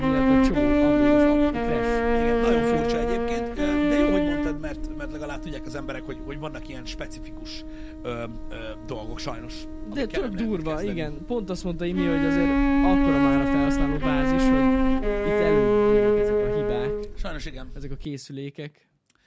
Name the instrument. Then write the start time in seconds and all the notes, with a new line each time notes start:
viola
0.00 C4
0.54 D4
1.53 A#3
3.57 D4
4.58 D#4
11.95 C#4
14.01 C4
15.01 G#3